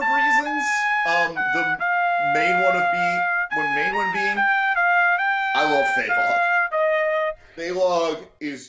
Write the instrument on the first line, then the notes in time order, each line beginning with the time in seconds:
trumpet
0.00 A5
0.44 G#5
1.35 F#5
1.79 F5
3.50 G#5
3.92 A#5
4.14 G#5
4.36 G5
4.75 F5
5.18 G5
6.08 F5
6.71 D#5